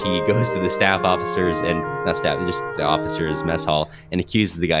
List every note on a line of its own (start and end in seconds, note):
0.00 0.46 G#3
0.00 0.89 D#4
0.00 0.93 C5
0.00 0.45 C5
0.45 0.92 G3
0.45 0.91 A#4
0.89 1.39 F3
0.89 2.73 F4
0.89 3.24 G#4
0.89 1.38 C#5
1.38 1.85 D#3
1.38 1.82 D#5
1.82 2.77 C#3
1.82 3.67 A#4
2.77 3.72 D#3
2.77 3.23 D#4
3.24 3.70 C#4
3.24 3.70 G4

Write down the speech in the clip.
he goes to the staff officers and not staff, just the officers mess hall, and accuses the guy